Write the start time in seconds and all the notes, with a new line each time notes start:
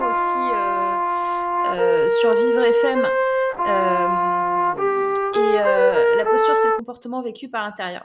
0.00 F4
1.77 A#4
2.94 C5
3.57 F4
4.77 G4
5.33 G#4
5.64 C5
5.77 B4
5.94 A#4
6.24 A4